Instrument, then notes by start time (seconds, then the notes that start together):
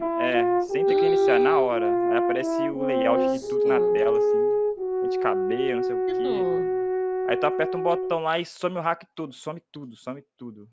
horn
0.00 E4
0.32 F4
0.69 G4
1.70 F4
2.38 E4
2.73 C4
3.42 G#4
4.77 F#4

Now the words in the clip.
É, sem ter que iniciar, na hora. Aí aparece o layout de tudo na Isso. tela, assim. Anti-cabelo, não sei o quê. Menino. Aí tu aperta um botão lá e some o hack tudo, some tudo, some tudo.